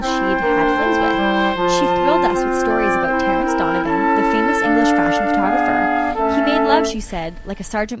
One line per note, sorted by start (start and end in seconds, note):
0.00 0.38 C4
0.00 0.40 E4
0.00 2.69 C5
0.00 1.54 G5
0.41 0.75 A#3
0.41 0.79 D4
0.75 1.14 A3
0.75 1.56 E4
1.16 1.54 G3
1.54 2.31 F3
1.54 3.08 F4
1.54 2.33 A5
2.32 3.84 C4
2.32 3.86 G5
2.69 3.07 D5
3.07 4.62 E4
3.07 3.45 C5
3.46 3.84 A#4
3.84 4.61 C#4
3.84 5.38 A4
3.84 4.62 A5
4.62 6.16 D4
4.62 5.39 D4
4.62 6.16 F5
5.39 6.16 B3
5.39 6.14 G#4
6.14 6.93 A3
6.14 6.93 C#4
6.14 6.91 A4
6.14 6.93 E5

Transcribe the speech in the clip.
she'd had flings with. She thrilled us with stories about Terence Donovan, the famous English fashion photographer. He made love, she said, like a sergeant